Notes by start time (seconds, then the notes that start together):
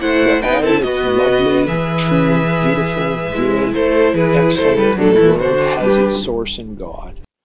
0.00 A3 E4 C5 F#5
0.41 B3 D#4 B4 G5
0.60 C4 E4 A4 A5
0.81 B3 F#4 B4 D#5
1.66 E3 G#4 E5
3.31 G#3 E4
3.72 A3 A4 C5
4.13 E3 G#4 B4
4.55 A3 A4 C5
4.76 G3 B4
4.95 F#3 A3 D4 A4
5.14 E3 E4
5.39 D3 D4 F#4 C5
5.79 G3 G4 B4